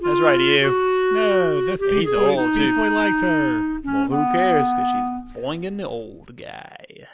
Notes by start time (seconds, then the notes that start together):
0.00 F4
0.60 F#4
1.78 G4
2.03 G#4
2.33 D#4
3.83 C#4
4.08 B3